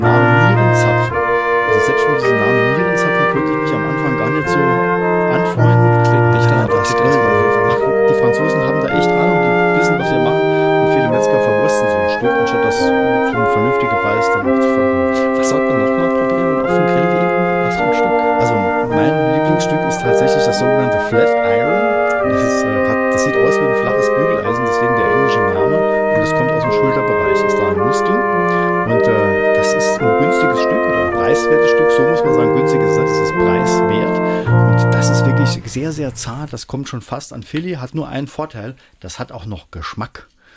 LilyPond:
<<
  \new Staff \with { instrumentName = "trumpet" } { \time 4/4 \tempo 4 = 54 ais'8 c''8 d''4 dis''8 d''8 c''4~ | c''4 ais'4 d''4 dis''4 | f''4 g''4 gis''4 g''4 | f''4 e''2 f''4~ |
f''4 g''2 f''4 | dis''2 d''4 dis''4 | c''4 d''4 dis''4 f''8 dis''8 | d''4 c''2 ais'4 | }
  \new Staff \with { instrumentName = "horn" } { \time 4/4 f'4 ais'2. | a'4 f'4 ais'2 | gis'4 g'4 c''4 ais'4 | gis'8 ais'8 c''2. |
ais'2 dis''4 d''4~ | d''8 c''8 ais'8 c''8 ais'2 | gis'2 ais'4 f'4~ | f'4 g'4 f'8 dis'8 d'4 | }
  \new Staff \with { instrumentName = "trombone" } { \time 4/4 d'8 dis'8 f'4 g'2 | f'8 dis'8 d'4 f'4 ais8 c'8 | d'4 dis'2 cis'8 dis'8 | f'4 g'2 gis'4 |
d'4 dis'4 ais8 dis'8 ais'8 gis'8 | g'2 f'4 dis'4~ | dis'4 f'4 dis'4 c'4 | ais2 a4 f4 | }
  \new Staff \with { instrumentName = "tuba" } { \time 4/4 ais,4 ais8 a8 g8 f8 dis4 | f4 ais,4 ais8 gis8 g4 | f4 dis4 gis4 ais8 c'8 | cis'4 c'2 f4 |
ais4 dis8 f8 g8 gis8 ais4 | c'4 g8 gis8 ais8 gis8 g8 dis8 | gis8 g4 f8 g4 a4 | ais4 dis4 f4 ais,4 | }
>>